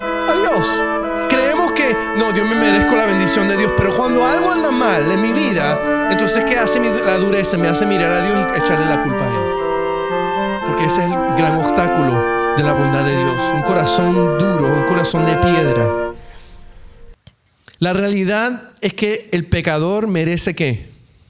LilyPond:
<<
  \new Staff \with { instrumentName = "flute" } { \time 4/4 \tempo 4 = 119 e''4 cis''8 d''8 e''4 cis''4~ | cis''4 fis''4 e''4 d''4~ | d''4 cis''2 d''4 | e''4 d''2 fis''4~ |
fis''4 g''4 ais''2 | a''8. ais''16 a''4 g''4 f''4 | g''2 a''8 g''8 f''4 | d''4 c''4 f''4 d''4 | }
  \new Staff \with { instrumentName = "oboe" } { \time 4/4 b'4 a'4 b'4 a'4~ | a'1 | gis'4 a'2.~ | a'2. d''4~ |
d''2. c''4~ | c''2~ c''8 ais'8 a'4 | d''4 c''2. | ais'4 g'4 c''4. ais'8 | }
  \new Staff \with { instrumentName = "clarinet" } { \time 4/4 e'1~ | e'4 d'4 e'4 fis'4 | e'2. a8 d'8~ | d'8 cis'8 fis'2 a'4~ |
a'4 d'4 g'2~ | g'4 f'4 e'4 f'4~ | f'4 e'4 f'8 e'8 f'4~ | f'4 e'4 f'2 | }
  \new Staff \with { instrumentName = "bassoon" } { \time 4/4 gis4 a4 gis4 a4~ | a4 d'4 cis'4 b4 | e4 a4. g8 fis8 d8 | a4 d2 d'4~ |
d'8 c'8 ais8 a8 g8 f8 e4 | f8 g8 a8 f8 c'4 d'8 c'8 | ais4 c'4 f4 a4 | ais2 a8 f8 ais4 | }
>>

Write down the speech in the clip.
A Dios. Creemos que, no, Dios me merezco la bendición de Dios, pero cuando algo anda mal en mi vida, entonces ¿qué hace la dureza? Me hace mirar a Dios y echarle la culpa a Él. Porque ese es el gran obstáculo de la bondad de Dios, un corazón duro, un corazón de piedra. La realidad es que el pecador merece qué?